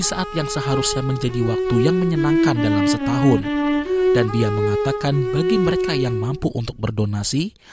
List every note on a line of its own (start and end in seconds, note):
0.00 1.28 G#4
1.29 2.14 F#4
2.15 2.55 E4
2.55 2.98 D4
2.98 3.40 C#4
3.43 3.85 D4
3.85 4.27 F#4
4.27 5.11 G#4
5.11 6.39 F#4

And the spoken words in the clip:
saat yang seharusnya menjadi waktu yang menyenangkan dalam setahun. Dan dia mengatakan bagi mereka yang mampu untuk berdonasi,